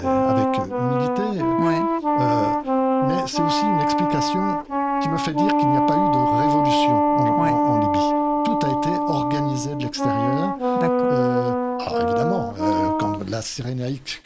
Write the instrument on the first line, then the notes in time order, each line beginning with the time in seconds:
saxophone
0.00 C4
0.67 B3
1.35 E4
2.00 D4
2.63 C4
3.31 D4
4.65 C#4
5.30 D4
9.92 C#4
10.56 B3
11.87 A#3
12.55 D#4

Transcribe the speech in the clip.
avec humilité. Ouais. Euh, mais c'est aussi une explication qui me fait dire qu'il n'y a pas eu de révolution en, Ouais. en- en Libye. Tout a été organisé de l'extérieur. D'accord. Euh, alors évidemment, euh, quand la Cyrénaïque